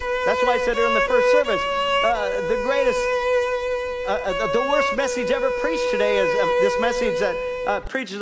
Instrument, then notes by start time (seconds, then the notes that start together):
violin
0.00 B4
0.73 C#5
1.07 B4
1.44 C#5
2.13 B4
4.29 C#5
4.96 B4